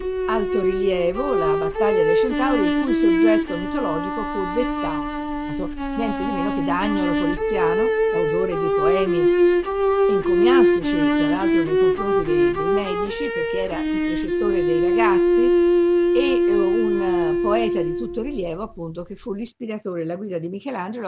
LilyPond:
\new Staff \with { instrumentName = "viola" } { \time 4/4 \tempo 4 = 104 fis'2 g'4 a'4 | d'4 e'4 d'2~ | d'2 cis'4.~ cis'16 d'16~ | d'8. a'2 g'4 f'16~ |
f'8. g'4 f'4 d'4 e'16~ | e'16 fis'8 g'8 f'8 g'8 gis'8 ais'4 dis'16~ | dis'8. f'2.~ f'16~ | f'1 | }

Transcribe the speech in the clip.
alto rilievo, la battaglia dei Centauri, il cui soggetto mitologico fu dettato niente di meno che da Agnolo Poliziano, l'autore di poemi encomiastici, tra l'altro nei confronti dei, dei, medici, perché era il precettore dei ragazzi, e eh, un poeta di tutto rilievo, appunto, che fu l'ispiratore, la guida di Michelangelo